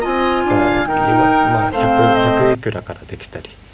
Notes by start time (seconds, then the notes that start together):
0.00 C4 F4 D#5 G#5
0.44 D4 F5
0.86 D#4 A#4 G5
1.71 A3 C4 C5 F5
2.14 D#5